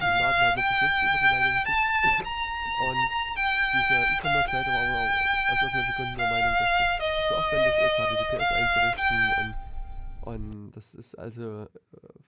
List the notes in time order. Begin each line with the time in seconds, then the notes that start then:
0.00 F5
0.56 G5
1.65 A5
2.24 A#5
3.36 G5
4.23 F5
4.47 G5
6.18 F5
6.99 D#5
8.39 F5
8.97 G5